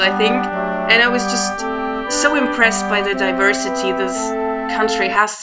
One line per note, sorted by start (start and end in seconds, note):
0.00 0.51 G3
0.00 0.52 B3
0.00 1.03 D4
0.00 1.02 G4
0.51 1.03 F#3
0.51 1.04 A3
1.03 1.55 G3
1.03 1.56 B3
1.03 4.14 G4
1.03 3.11 D5
1.56 2.04 A3
1.56 2.07 C4
2.04 2.56 B3
2.04 2.59 D4
2.60 3.11 G3
2.60 3.10 B3
3.10 5.16 C4
3.10 3.62 C4
3.10 4.66 E5
3.63 4.13 B3
4.13 5.16 A3
4.13 5.16 A4
4.66 5.16 F5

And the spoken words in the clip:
i think and i was just so impressed by the diversity this country has